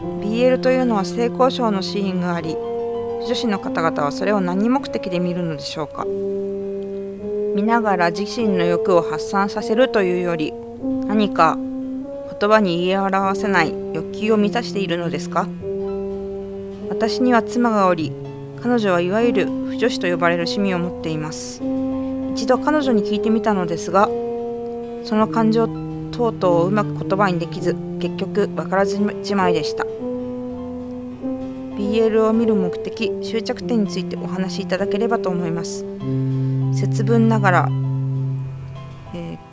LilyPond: \new Staff \with { instrumentName = "tuba" } { \time 4/4 \tempo 4 = 50 f2 ais4 c'4 | cis'4 g4 gis4 a4 | ais4 c'4 cis'4 g4 | f4 g4 gis4 cis4 |
c'4 b4 c'4 gis4 | ais4 dis4 d8 dis8 f4 | g8 a8 b4 c'8 b8 a8 g8 | f4 g4 c2 | }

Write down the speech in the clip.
BL というのは性交渉のシーンがあり 女子の方々はそれを何目的で見るのでしょうか？見ながら自身の欲を発散させるというより何か言葉に言い表せない欲求を満たしているのですか？私には妻がおり彼女はいわゆる不女子と呼ばれる趣味を持っています。一度彼女に聞いてみたのですがその感情等々をうまく言葉にできず結局分からずじまいでした。BL を見る目的終着点についてお話しいただければと思います。節分ながら、えー、